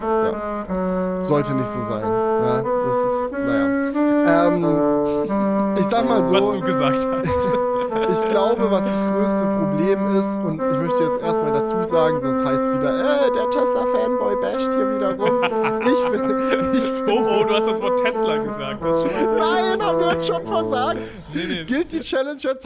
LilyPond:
\new Staff \with { instrumentName = "bassoon" } { \time 4/4 \tempo 4 = 91 a8 gis8 fis4 gis4 a4 | b4 cis'4 d'4 d4 | g4 c4 c'4 b4 | a4 g2. |
c'8 b8 a4 b8 c'4. | b2 c'4 b8 a8 | b8 c'4. a4 b8 a8 | gis8 e8 a4 e4 a,4 | }